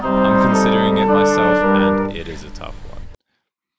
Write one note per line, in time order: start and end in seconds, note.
0.00 1.06 C3
0.00 1.34 G3
0.00 1.05 D#4
0.00 0.52 C5
0.52 1.57 A4
1.07 1.59 D3
1.07 2.12 D4
1.34 1.58 F#3
1.58 2.15 G2
1.58 2.11 G3
1.58 2.12 A#4